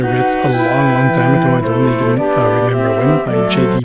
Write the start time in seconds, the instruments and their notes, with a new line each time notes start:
0.00 cello D#4, saxophone F#4, clarinet B4, flute F#5
0.51 cello E4, saxophone E4, flute G5
1.08 cello E3
1.62 cello A3, clarinet A4, flute C5
2.15 cello B3, saxophone D4, clarinet G4, flute D5
2.71 cello C4, saxophone C4, flute E5
2.97 saxophone B3
3.26 cello F#3, saxophone A3, clarinet A4, flute D5
3.55 flute C5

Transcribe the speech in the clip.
read a long, long time ago. I don't even uh, remember when by J.D.